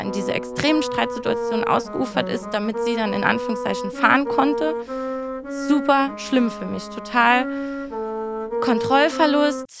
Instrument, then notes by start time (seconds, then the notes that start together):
bassoon
0.02 B2
0.64 B3
1.23 A#3
1.83 G#3
2.13 F#3
2.40 G#3
2.72 A#3
3.02 B3
3.92 C#4
4.24 A#3
4.87 C4
5.42 C#4
6.06 G#3
7.28 C#4
7.90 A3
8.49 A#3
9.08 C4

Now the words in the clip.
in diese extremen Streitsituationen ausgeufert ist, damit sie dann in Anführungszeichen fahren konnte, super schlimm für mich. Total Kontrollverlust.